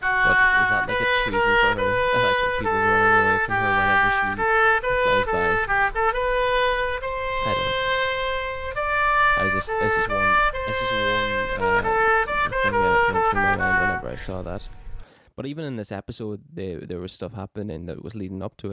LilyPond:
\new Staff \with { instrumentName = "oboe" } { \time 4/4 \tempo 4 = 137 fis'2 b'4 ais'4 | b'2 a'2 | g'2 a'4 b'4 | a'4 g'8 a'8 b'2 |
c''1 | d''2 a'4 d''4 | c''2~ c''8 ais'8 a'4 | d''8 c''8 ais'4 a'8 g'8 fis'4 | }